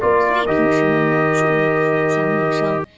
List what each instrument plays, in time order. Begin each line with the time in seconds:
0.00 tuba A#3, trombone F4, horn A#4, trumpet D5
0.45 tuba D#3, trombone G4, trumpet D#5